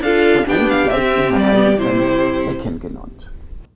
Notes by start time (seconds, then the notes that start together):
0.00 D4 F4 A4 F5
0.44 B3 D4 G4 G5
0.69 F5
0.89 C4 E5
1.33 G3 D5
1.54 B3
1.75 C3 E4 C5